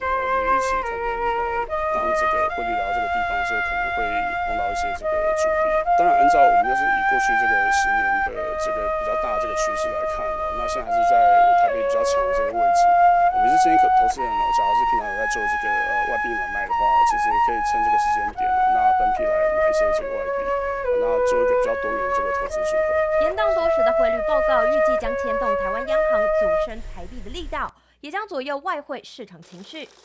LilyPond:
\new Staff \with { instrumentName = "flute" } { \time 4/4 \tempo 4 = 72 c''4 ais'4 dis''4 f''4~ | f''2 dis''4 f''4 | g''2 dis''2~ | dis''4 f''4 cis''4 f''4 |
fis''4 ais''4 gis''2 | ais''8 gis''16 ais''16 gis''4 fis''4 dis''4 | cis''4 b'4 cis''4 dis''4 | e''4 dis''4 cis''4 dis''4 | }